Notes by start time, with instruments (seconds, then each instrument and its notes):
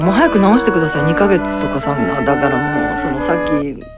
0.00 bassoon G#3, clarinet E4, oboe B4, flute E5
0.24 flute D5
0.45 bassoon A#3, oboe F#4, flute C#5
0.91 bassoon B3, clarinet D4, flute D5
1.14 bassoon A3
1.35 bassoon G3, oboe B4, flute E5
1.80 bassoon A3, clarinet C#4, oboe A4
2.25 bassoon D3, clarinet D4, flute F#5
2.70 bassoon D4
2.94 bassoon C#4
3.15 bassoon B3, oboe G#4, flute D5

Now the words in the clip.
もう早く治してください。2ヶ月とかさだからもうそのさっき